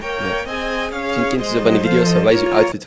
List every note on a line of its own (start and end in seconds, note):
0.00 0.45 A#3
0.00 0.47 A#4
0.00 0.45 C#5
0.00 0.46 G5
0.45 0.91 C4
0.45 1.82 G#4
0.45 0.91 D#5
0.45 0.91 G#5
0.91 1.37 C#4
0.91 1.37 C#5
0.91 1.37 F5
1.37 1.62 G#3
1.37 2.29 C5
1.37 1.83 D#5
1.62 1.84 F#3
1.82 2.27 F3
1.82 2.27 A4
1.82 2.04 F5
2.04 2.27 D#5
2.27 2.72 A#3
2.27 2.72 F4
2.27 2.72 A#4
2.27 2.72 C#5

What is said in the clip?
Ja. Ken- Kent je zo van die video's van wat is je outfit